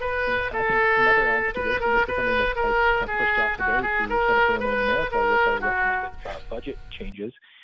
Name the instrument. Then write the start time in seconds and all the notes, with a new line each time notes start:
oboe
0.00 B4
0.52 A4
1.54 B4
1.80 A#4
2.07 B4
2.55 A#4
3.07 G#4
3.58 F#4
3.82 G#4
4.09 A#4
4.59 B4
5.11 A#4
5.60 F#4